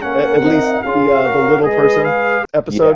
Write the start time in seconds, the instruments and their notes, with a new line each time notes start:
0.00 tuba A#3, trombone C#4, horn A#4, trumpet F#5
0.40 tuba C4, trombone D#4
0.82 tuba C#4, trombone F4, horn G#4, trumpet F5
1.22 trombone F#4, horn A#4
1.63 tuba G#3, trombone G#4, horn B4, trumpet D#5
2.04 trumpet F5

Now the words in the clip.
At, at Yeah. least the uh, the little person episode.